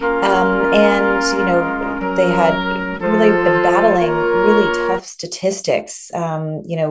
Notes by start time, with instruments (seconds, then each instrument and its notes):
0.00 bassoon A#3, clarinet C#4, oboe F4, flute A#4
1.46 bassoon G#3
1.99 bassoon F#3, oboe A#4
2.99 bassoon F3, clarinet F4, oboe A4, flute C5
3.96 bassoon A#3, oboe A#4, flute C#5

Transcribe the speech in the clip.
um, and, you know, they had really been battling really tough statistics, um, you know,